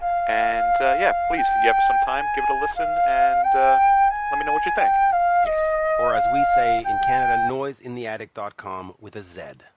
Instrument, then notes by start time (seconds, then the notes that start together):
flute
0.00 F5
1.36 G5
2.04 G#5
2.75 F5
3.42 G5
4.10 G#5
4.78 G5
5.12 F5
5.45 D#5
6.12 F5
6.83 G5